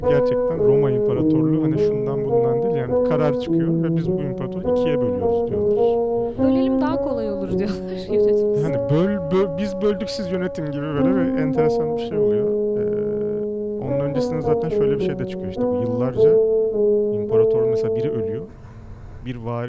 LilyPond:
\new Staff \with { instrumentName = "tuba" } { \time 4/4 \tempo 4 = 104 b4 gis4 dis4 gis4 | ais4 b4 e4 fis4 | b4 ais8 gis8 ais4 c'4 | cis'4 fis4 gis4 cis'4~ |
cis'2. c'4 | ais4 gis2. | cis'8 b8 ais8 gis8 fis4 b4 | a4 gis4 a2 | }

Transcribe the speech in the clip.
gerçekten Roma İmparatorluğu hani şundan bundan değil yani karar çıkıyor ve biz bu imparatorluğu ikiye bölüyoruz diyorlar. Bölelim daha kolay olur diyorlar yönetmen. Yani böl, böl- biz böldük siz yönetin gibi böyle bir enteresan bir şey oluyor. Ee, onun öncesinde zaten şöyle bir şey de çıkıyor işte bu yıllarca imparator mesela biri ölüyor. Bir var